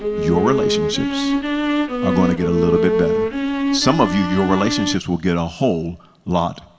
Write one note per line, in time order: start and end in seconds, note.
0.00 0.93 G#3
0.93 1.41 C#4
1.42 1.88 D4
1.88 2.35 B3
2.38 3.31 A3
3.31 3.79 C#4
3.81 4.97 D4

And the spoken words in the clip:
your relationships are going to get a little bit better. Some of you, your relationships will get a whole lot